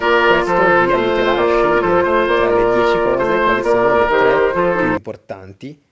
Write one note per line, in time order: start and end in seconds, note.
0.00 0.46 A#3
0.00 4.10 F4
0.00 0.43 A#4
0.00 0.46 D5
0.46 0.92 F3
0.46 0.88 A4
0.46 1.36 C5
0.88 1.36 A3
0.88 1.56 C5
1.36 1.82 A#3
1.36 1.81 D5
1.61 1.81 A#4
1.81 2.04 F3
1.81 2.03 A4
1.81 2.26 C5
2.03 2.26 A3
2.03 2.49 C5
2.26 3.17 A#3
2.26 3.18 D5
2.49 3.17 A#4
3.18 3.62 A3
3.18 3.64 C5
3.62 4.08 A#3
3.62 4.54 A#4
3.62 4.09 D5
4.08 4.54 D#3
4.08 4.53 G4
4.08 4.97 C5
4.53 4.97 F3
4.53 4.75 F4
4.53 4.97 A4
4.75 4.97 D#4